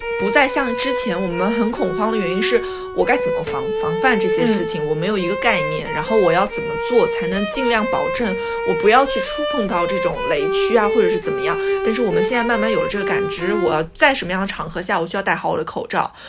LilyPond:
\new Staff \with { instrumentName = "violin" } { \time 4/4 \tempo 4 = 139 ais'4 b'2 ais'4 | fis'2. b'4 | a'1 | c''4. ais'8 c''4 ais'4~ |
ais'4 dis''8 ais'8 c''4 ais'4~ | ais'4 c''8 d''4 c''4 b'8 | g'4 a'4 g'2 | a'8 ais'8 c''4 g'4 f'4 | }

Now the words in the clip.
不再像之前我们很恐慌的原因是，我该怎么防防范这些事情，我没有一个概念，然后我要怎么做才能尽量保证我不要去触碰到这种雷区啊，或者是怎么样？但是我们现在慢慢有了这个感知，我要在什么样的场合下，我需要戴好我的口罩，